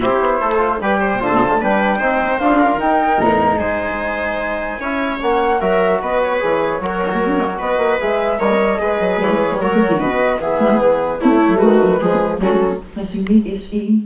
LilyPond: <<
  \new Staff \with { instrumentName = "flute" } { \time 4/4 \tempo 4 = 150 c''2 g''4 a''4 | g''2 f''4 g''4 | ais''4 gis''2.~ | gis''4 fis''4 e''4 dis''8 cis''8~ |
cis''2. dis''4 | e''4 dis''2 cis''4~ | cis''4 dis''4 e''4 b'4 | cis''4 b'2 a'4 | }
  \new Staff \with { instrumentName = "viola" } { \time 4/4 g'4 a'4 b'8 c''4. | b'4 c''4. ais'4.~ | ais'4 c''2. | cis''2 ais'4 b'4~ |
b'4 ais'2 b'4~ | b'4 cis''4 b'2 | ais'4 b'4 gis'2 | e'4 fis'4 gis'4 fis'4 | }
  \new Staff \with { instrumentName = "trombone" } { \time 4/4 e'4. f'8 g'4 f'4 | d'4 dis'4 f'4 dis'4~ | dis'1 | e'4 cis'4 fis'2 |
gis'4 fis'2. | gis'4 ais'4 gis'2 | fis'2 b2 | a2 gis4 cis'4 | }
  \new Staff \with { instrumentName = "bassoon" } { \time 4/4 c'8 b8 a4 g4 d4 | g4 c'4 d'4 dis'4 | e,4 gis2. | cis'4 ais4 fis4 b4 |
e4 fis2 b8 ais8 | gis4 g4 gis8 fis8 e4 | fis4 b,4 e2 | a4 dis4 f4 fis4 | }
>>